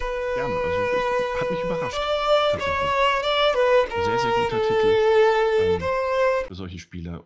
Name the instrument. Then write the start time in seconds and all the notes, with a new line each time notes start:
violin
0.00 B4
1.92 D5
2.59 C#5
3.23 D5
3.54 B4
3.89 A#4
4.50 A4
5.79 C5